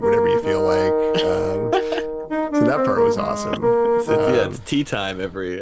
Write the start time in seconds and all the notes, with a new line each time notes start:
0.00 A#3
0.41 D#3
2.29 D#4
2.50 D4
2.75 C4
2.95 A#3
3.15 G#3
3.60 A#3
4.05 D#3